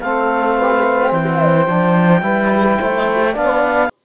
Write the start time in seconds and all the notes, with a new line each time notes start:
0.00 A3 C4 A4 F5
0.56 B4
1.09 E3 C5 G5
1.66 F3 D4
2.21 G3 E4 B4
2.79 A3 C5
3.32 B3 D4 D5 F5